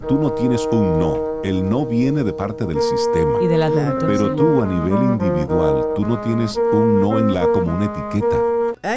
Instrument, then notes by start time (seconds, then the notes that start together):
bassoon
0.01 D#3
2.73 A#3
3.85 C4
4.36 A#3
4.62 G#3
4.89 G3
5.18 F3
5.46 D#3
6.00 G#3
6.54 A#3
7.08 C4
7.39 A#3
7.65 G#3
8.19 A#3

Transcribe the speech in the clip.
tú no tienes un no. El no viene de parte del sistema. y del Claro. adulto. Pero sí. tú a nivel individual, tú no tienes un no en la como una etiqueta. A